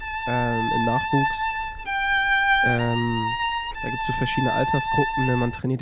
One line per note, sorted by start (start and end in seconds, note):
0.00 1.85 A5
1.85 2.78 G5
2.78 3.72 A#5
3.74 5.60 A5